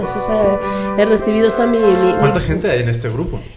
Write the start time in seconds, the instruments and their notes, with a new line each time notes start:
0.00 double bass B3, trombone F#4, flute B4 D5
0.30 double bass A3
0.60 double bass G3, trombone G4
1.18 double bass C4, flute C5 E5
1.49 double bass B3
1.77 double bass A3, trombone A4, flute F5